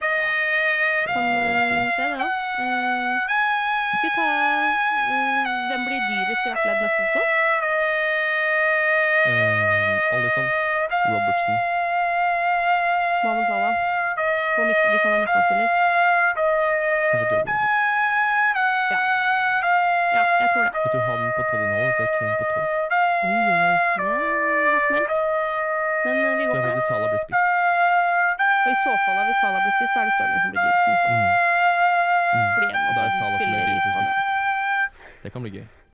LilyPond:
\new Staff \with { instrumentName = "trumpet" } { \time 4/4 \tempo 4 = 55 dis''4 f''4 fis''4 gis''4~ | gis''4 fis''4 e''4 dis''4~ | dis''2 f''2~ | f''4 dis''4 f''4 dis''4 |
gis''4 fis''4 f''4 dis''4~ | dis''4 f''4 d''4 dis''4~ | dis''4 f''4 g''2 | f''2 g''2 | }